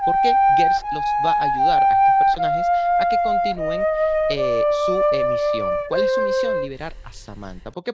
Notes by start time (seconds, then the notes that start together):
0.00 G5
0.81 G#5
1.57 G5
2.37 F5
3.56 D#5
4.35 D5
5.90 C5